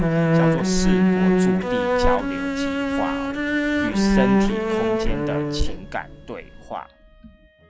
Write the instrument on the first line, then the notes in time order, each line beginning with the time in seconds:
cello
0.00 E3
0.60 F#3
1.62 B3
2.19 C#4
3.34 D4
3.92 G3
4.49 A3
5.08 D3